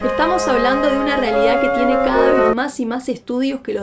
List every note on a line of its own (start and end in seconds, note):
0.00 1.28 G#3
0.00 2.11 G#4
0.00 1.28 C5
0.00 1.26 D#5
1.26 1.71 C#3
1.26 2.12 C#5
1.26 2.11 F5
1.73 1.89 C#4
1.89 2.10 C4
2.11 2.34 A#3
2.11 2.53 F#4
2.11 2.53 C5
2.11 2.53 D#5
2.36 2.53 A3